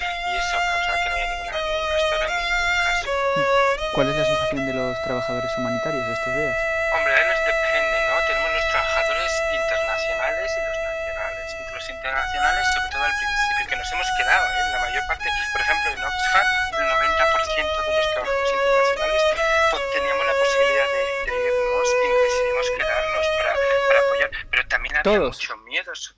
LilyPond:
\new Staff \with { instrumentName = "violin" } { \time 4/4 \tempo 4 = 79 f''2 dis''4 f''4 | cis''4 dis''4 e''2~ | e''1~ | e''1 |
fis''4 gis''4 fis''2 | gis''4 fis''4 e''4 dis''4 | cis''4 dis''8 e''8 cis''2 | b'2 dis''4 cis''4 | }